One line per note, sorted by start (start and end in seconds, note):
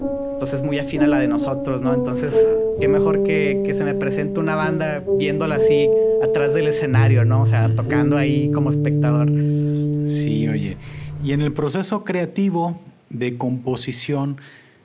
0.00 0.92 C#4
0.97 1.38 D4
1.38 1.84 C#4
1.84 2.30 B3
2.31 2.77 A3
2.77 4.60 G3
4.60 5.05 F#3
5.05 5.51 G3
5.53 6.91 A3
6.91 7.83 A2
7.87 10.64 D3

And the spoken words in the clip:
pues es muy afín a la de nosotros, ¿no? Entonces, qué mejor que, que, se me presente una banda viéndola así atrás del escenario, ¿no? O sea, tocando ahí como espectador. Sí, oye. Y en el proceso creativo de composición,